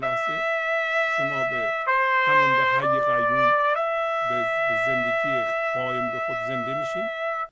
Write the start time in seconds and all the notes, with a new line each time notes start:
0.02 E5
1.87 C5
2.81 D5
3.75 E5